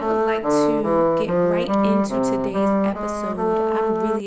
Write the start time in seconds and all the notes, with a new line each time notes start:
0.00 A3
0.42 D3
0.83 E3
1.26 F3
1.67 G3
2.08 C3
2.53 G3
2.93 G#3
3.36 A3